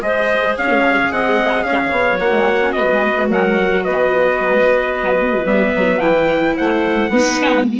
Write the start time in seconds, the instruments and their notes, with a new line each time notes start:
0.00 bassoon G#3, viola G#4, clarinet C5, trumpet D#5
0.57 bassoon C#4, clarinet C#5, trumpet F5
1.11 bassoon C4, clarinet D#5, trumpet F#5
1.63 bassoon C#4, clarinet C#5, trumpet F5
1.91 bassoon B3
2.19 bassoon A#3, viola F#4, trumpet F#5
2.72 bassoon B3, clarinet B4, trumpet D#5
3.29 bassoon F#3, clarinet A#4, trumpet F#5
3.83 bassoon B3, clarinet B4, trumpet D#5
5.45 bassoon G3, viola B3, trumpet E5
5.75 bassoon F#3
5.99 bassoon E3, viola E4, trumpet G5
6.55 bassoon A3, clarinet C5, trumpet F#5
7.09 bassoon B3, viola D#4, clarinet B4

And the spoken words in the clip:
什么去哪里拯救大象嘛，嗯，对啊，他有他跟他妹妹讲说，他嗯。还不如说嘴巴里面长出象